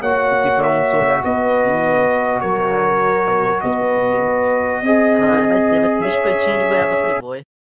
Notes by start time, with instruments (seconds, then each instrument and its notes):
0.00 tuba A#3, trombone F#4, horn C#5, trumpet F#5
0.62 trumpet E5
1.24 tuba B3, horn B4, trumpet D#5
2.40 tuba F#3, horn A#4, trumpet C#5
3.60 tuba B3, horn B4, trumpet D#5
4.81 tuba C4, trombone G#4, horn D#5
6.00 tuba C#4, horn C#5, trumpet E5